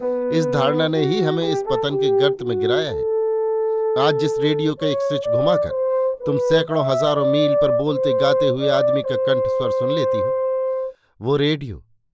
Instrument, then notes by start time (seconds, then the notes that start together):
horn
0.00 B3
0.93 F#4
1.42 G4
1.65 A4
1.89 G4
2.39 F#4
2.87 A4
4.78 C#5
5.23 D5
5.69 C5
6.20 B4
6.68 E5
7.14 D5
7.86 C5
8.58 D5
9.04 C5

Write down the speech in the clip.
इस धारणा ने ही हमें इस पतन के गर्त में गिराया है। आज जिस रेडियो का एक स्विच घुमाकर तुम सैकड़ों हज़ारों मील पर बोलते गाते हुए आदमी का कंठ स्वर सुन लेती हो। वो रेडियो,